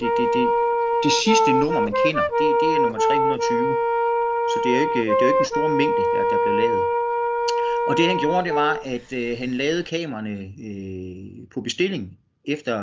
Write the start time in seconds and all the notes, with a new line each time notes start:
0.00 A#4
1.23 A4
1.67 A#4
1.91 C5
2.12 D5
2.29 A#4
2.94 A4
3.36 A#4
5.06 C5
5.50 A#4
8.44 A4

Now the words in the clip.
Det, det, det, det sidste nummer, man kender, det, det er nummer 320. Så det er jo ikke, det er jo ikke en stor mængde, der, der blev lavet. Og det han gjorde, det var, at øh, han lavede kameraerne øh, på bestilling, efter